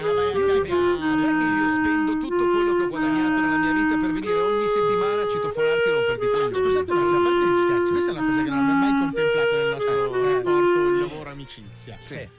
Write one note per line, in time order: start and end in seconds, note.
0.00 0.32 G#4
0.32 0.65 G4
0.67 0.98 F4
0.98 2.27 D#4
2.27 2.91 F4
2.91 4.22 D#4
4.23 5.53 G#4
5.54 6.17 A#4
6.17 6.50 G#4
6.51 6.83 F#4
6.87 8.14 F4
8.14 8.46 D#4
8.46 9.12 C#4
9.12 9.76 A#4
9.76 10.09 G#4
10.09 10.42 F#4
10.42 11.07 F4